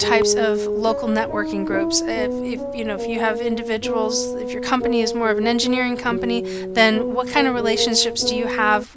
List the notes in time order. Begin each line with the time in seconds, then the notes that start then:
0.00 G#3
0.86 C#4
1.29 D#4
1.73 E4
2.15 B3
2.56 C#4
2.97 A#3
3.82 B3
4.80 A#3
5.22 G#3
5.43 A#3
5.63 B3
6.09 F#3
6.91 B3
7.33 A#3
7.57 G#3
7.75 A#3
8.20 B3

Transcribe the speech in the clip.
types of local networking groups. If, if you know if you have individuals, if your company is more of an engineering company, then what kind of relationships do you have